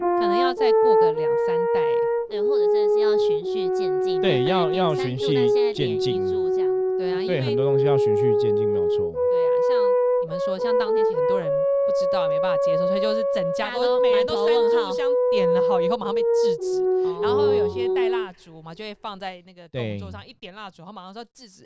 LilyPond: \new Staff \with { instrumentName = "horn" } { \time 4/4 \tempo 4 = 105 f'4 a'4 ais'2 | gis'2 fis'2~ | fis'4 gis'4 fis'2~ | fis'4 gis'2. |
b'2 cis''8 b'8 a'8 b'8 | cis''1 | b'4 ais'4 b'2 | ais'4 fis'4 gis'4 fis'4 | }